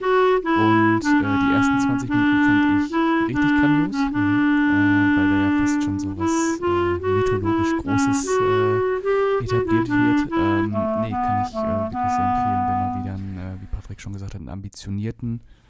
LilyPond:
\new Staff \with { instrumentName = "clarinet" } { \time 4/4 \tempo 4 = 146 fis'4 e'4. d'8 cis'4~ | cis'4 d'2 e'4 | d'4. cis'8 d'2~ | d'2. e'4 |
f'4 fis'4 e'4 cis'4 | fis'2 g'4 fis'8 e'8 | d'4 e'4 a4 b4 | a4 b2. | }